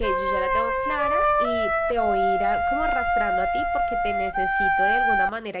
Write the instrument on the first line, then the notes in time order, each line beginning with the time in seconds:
flute
0.02 C5
0.97 D5
1.44 E5
1.94 F5
4.33 G5